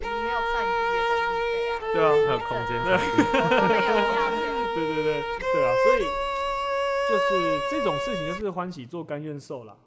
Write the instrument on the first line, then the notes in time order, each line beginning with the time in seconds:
violin
0.02 A#4
1.79 A4
2.40 A#4
5.41 C5
6.00 C#5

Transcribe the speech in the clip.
你没有算你自己的人力费啊，对啊。还有空间证场地， 啊都没有料钱， 对对对对啊，所以就是这种事情就是欢喜做甘愿受啦。